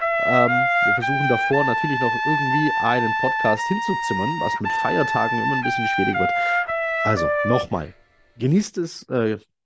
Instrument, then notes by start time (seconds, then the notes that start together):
trumpet
0.00 E5
0.48 F5
1.01 G5
1.52 A5
3.57 A#5
4.64 A5
5.63 G5
6.14 F5
6.67 E5
7.16 D5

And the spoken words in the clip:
Ähm, wir versuchen davor natürlich noch irgendwie einen Podcast hinzuzimmern, was mit Feiertagen immer ein bisschen schwierig wird. Also nochmal, genießt es, äh,